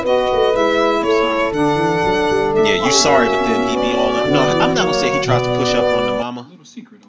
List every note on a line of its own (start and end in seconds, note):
0.00 0.28 B3
0.00 0.52 F#4
0.00 0.99 B4
0.00 0.55 D#5
0.32 0.54 A3
0.52 1.04 G#3
0.52 1.51 E4
0.52 1.03 E5
1.03 1.52 A3
1.03 2.90 A4
1.03 1.52 C#5
1.52 1.75 D3
1.52 2.76 D4
1.52 2.52 F#5
1.75 1.99 E3
2.03 2.28 F#3
2.30 2.52 G3
2.52 3.02 A3
2.52 3.76 E5
2.78 4.27 C#4
2.90 3.02 G4
3.02 3.72 A#3
3.02 6.23 F#4
3.72 4.22 B3
3.72 4.75 D5
4.24 4.49 D3
4.24 4.76 B3
4.51 4.76 E3
4.76 5.25 F#3
4.76 5.25 A#3
4.76 5.26 C#5
5.25 5.75 B2
5.25 6.23 B3
5.25 6.23 D5
5.77 6.23 B3